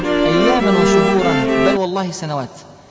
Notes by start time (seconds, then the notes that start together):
0.00 A#3 D4 F4 D5
0.32 A3 C4
0.58 G3 A#3 G4 E5
1.18 A3 C4 A4 F5
1.47 G4 E5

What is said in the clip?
أياما وشهورا بل والله سنوات